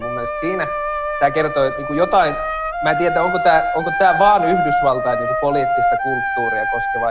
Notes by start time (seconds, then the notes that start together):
0.00 D5
2.17 D#5
2.71 F5
3.79 G5
4.36 F5
4.91 D#5
5.49 F5
5.98 G5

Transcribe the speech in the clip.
mun mielestä siinä tämä kertoo niin kuin jotain, mä en tiedä, onko tämä, onko tämä vaan Yhdysvaltain niin kuin poliittista kulttuuria koskeva